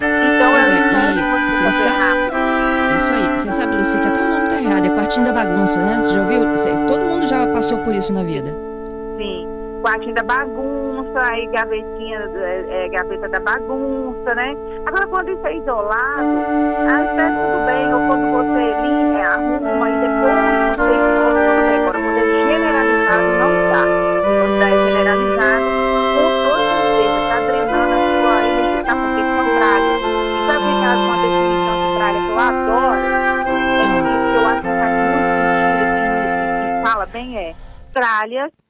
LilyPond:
<<
  \new Staff \with { instrumentName = "flute" } { \time 4/4 \tempo 4 = 52 fis''4 g''4 e''4 g''4 | fis''2. e''4~ | e''1~ | e''2 fis''2~ |
fis''4 e''4 d''4 cis''4 | d''2 e''4 f''4~ | f''4 g''4 a''2 | g''2 f''2 | }
  \new Staff \with { instrumentName = "oboe" } { \time 4/4 a'4 b'4 g'4 a'4~ | a'1~ | a'1~ | a'1~ |
a'4. g'8 f'8 g'8 a'4~ | a'4 b'4 c''2 | b'4 c''2.~ | c''8 g'8 c''8 ais'8 a'2 | }
  \new Staff \with { instrumentName = "clarinet" } { \time 4/4 d'2 e'8 d'8 e'4 | d'2. cis'4~ | cis'1~ | cis'2 d'2~ |
d'4 cis'4 d'4 e'4 | f'4 g'2 a'4 | f'4 e'4 f'2~ | f'4 e'4 c'2 | }
  \new Staff \with { instrumentName = "bassoon" } { \time 4/4 d'8 cis'8 b4 c'4 cis'4 | d'4 d2 a4~ | a1~ | a2 d'4 d4 |
d'4 a4 ais4 a4 | f4 g4 c'4 d4 | d'4 c'8 ais8 a8 g8 f4 | c'4 c4 f2 | }
>>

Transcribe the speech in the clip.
Então pois eu é, espero que você fazer sabe, rápido. Isso aí. Você sabe, Luci, que até o nome tá errado, é quartinho da bagunça, né? Você já ouviu? Cê, todo mundo já passou por isso na vida. Sim. Quartinho da bagunça, aí gavetinha, é, é, gaveta da bagunça, né? Agora, quando isso é isolado, até tudo bem, ou quando você lim, é, arruma e depois de um tempo volta, tudo bem. Agora, quando é generalizado, não dá. Quando é generalizado, com toda certeza, está drenando a sua energia. Sabe por quê? Que são tralhas. E sabe o que é uma definição de tralha que eu adoro? É ah. que, que, eu acho que faz muito sentido assim, e, e fala bem é tralhas